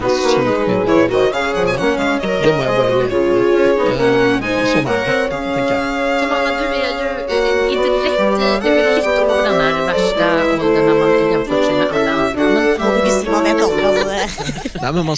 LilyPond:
<<
  \new Staff \with { instrumentName = "violin" } { \time 4/4 \tempo 4 = 136 b'2 cis''8 dis''8 f''8 fis''16 gis''16 | fis''8 f''8 dis''2 cis''4~ | cis''4 fis''4 gis''4 fis''4 | f''1~ |
f''8 fis''4 d''4. e''8 fis''8~ | fis''8 g''8 fis''8 e''4 d''4 e''8 | c''2 d''4 e''4 | fis''4 e''4 cis''4 d''4 | }
  \new Staff \with { instrumentName = "horn" } { \time 4/4 fis'4 gis'4. c''8 cis''4~ | cis''2 c''4 gis'4~ | gis'4 ais'4 c''4 cis''4~ | cis''1~ |
cis''2 b'4 cis''8 d''8~ | d''2 c''4 b'4 | a'2 g'8 fis'8 e'4 | a'4 b'4 a'2 | }
  \new Staff \with { instrumentName = "viola" } { \time 4/4 dis'2 e'8 fis'8 gis'4 | cis'4 ais'4 gis'8 fis'8 f'4~ | f'8 dis'8 cis'4 dis'4 ais'4 | gis'1~ |
gis'8 fis'2 g'4 a'8~ | a'8 g'2 a'8 e'4~ | e'2 d'4 a'8 g'8 | fis'8 a'8 g'8 fis'8 e'4 fis'4 | }
  \new Staff \with { instrumentName = "bassoon" } { \time 4/4 b8 ais8 gis8 fis8 e8 dis8 cis8 f8 | ais8 gis8 fis8 dis8 gis4 cis4 | cis'8 b8 ais4 gis4 ais8 c'8 | cis'1~ |
cis'8 ais4 b4 g4 d'8 | c'8 b4 c'4 fis8 gis4 | a2 b4 cis'4 | d'4 g4 a4 d4 | }
>>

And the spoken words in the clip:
er sykt mye bedre enn meg. Det må jeg bare leve med. Um, og sånn er det, tenker jeg. Tamanna, du är ju eh, inte rätt i, du är lite över den här värsta åldern när man jämfört sig med alla andra. Men Det må du ikke si, man vet aldri. Altså det. Nei, men man